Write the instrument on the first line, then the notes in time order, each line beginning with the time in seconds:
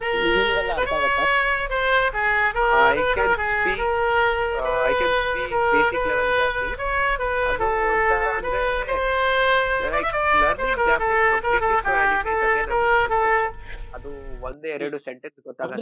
oboe
0.00 A#4
0.76 B4
0.85 C#5
1.69 C5
2.13 G#4
2.54 A#4
2.95 B4
3.16 A#4
3.37 G#4
3.77 A#4
4.64 B4
5.50 A#4
5.93 B4
6.78 C#5
7.19 B4
7.58 A4
8.42 B4
8.87 C5
9.91 D5
10.02 E5
10.12 D5
10.58 C5
10.76 A#4
10.99 A4
11.43 A#4
11.60 A4
11.84 G4
12.24 A4
12.69 A#4
13.09 A4